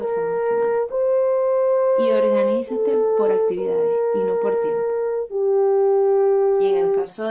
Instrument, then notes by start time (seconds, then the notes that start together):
horn
0.00 A#4
0.90 C5
2.67 A4
3.57 A#4
5.30 G4